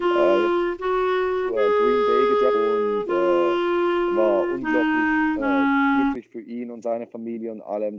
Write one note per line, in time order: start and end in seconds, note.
0.00 0.77 F4
0.78 1.53 F#4
1.53 3.06 G#4
3.06 4.59 F4
4.61 5.38 D#4
5.38 6.15 C#4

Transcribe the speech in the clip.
Äh, Green Bay gedraftet und äh, war unglaublich äh, glücklich für ihn und seine Familie und allem.